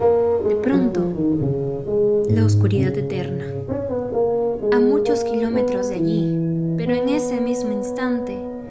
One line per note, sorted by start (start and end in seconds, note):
0.00 0.43 A#3
0.43 0.66 G#3
0.72 0.93 F#3
0.93 1.14 F3
1.14 1.37 D#3
1.40 1.85 C#3
1.85 2.27 G#3
2.27 2.73 G#2
2.76 3.67 C#3
3.68 3.88 C#4
3.88 4.11 B3
4.12 4.58 A#3
4.61 5.04 G#3
5.04 5.50 A#3
5.53 5.95 B3
5.95 6.85 E3
6.85 8.68 B3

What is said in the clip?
de pronto, la oscuridad eterna. A muchos kilómetros de allí, pero en ese mismo instante,